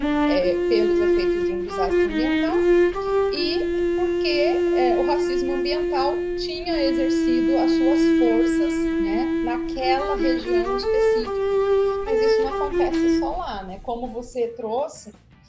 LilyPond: \new Staff \with { instrumentName = "viola" } { \time 4/4 \tempo 4 = 144 d'4 f'2. | g'8 f'8 dis'4 f'4 g'4 | f'1~ | f'1 |
e'1~ | e'2.~ e'8 f'8 | g'8 e'8 f'8 g'8 a'4 g'4~ | g'4 a'4 g'8 f'8 e'4 | }